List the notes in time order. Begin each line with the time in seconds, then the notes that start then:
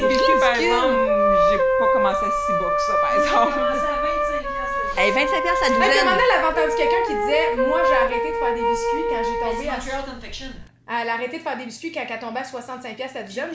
0.00 C5
0.53 A#4
0.80 C5
1.06 D5
1.57 C5
2.10 D5
4.42 C#5
4.95 C5
6.54 A#4
7.06 G#4
7.29 A#4
7.56 C5
8.10 A#4